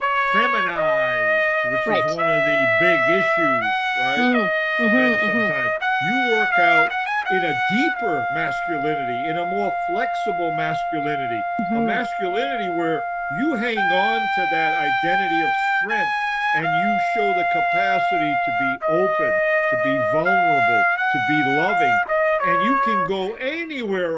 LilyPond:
\new Staff \with { instrumentName = "trumpet" } { \time 4/4 \tempo 4 = 83 cis''4 dis''2 e''4~ | e''4 fis''4 dis''2 | fis''4 f''8 fis''16 gis''16 fis''4 f''4~ | f''1~ |
f''2. g''4~ | g''2 gis''4 f''4~ | f''2 dis''2 | f''4 fis''4 f''8 dis''8 cis''4 | }